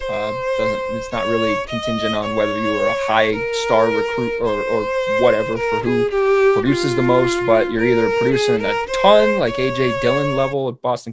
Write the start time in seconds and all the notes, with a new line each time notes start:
0.00 C5
1.11 C#5
1.67 D#5
2.21 C#5
3.32 A#4
4.45 C5
5.55 A#4
5.85 G#4
6.11 G4
6.65 F4
7.79 A#4
8.32 G#4
8.59 A#4
8.87 C5
9.46 C#5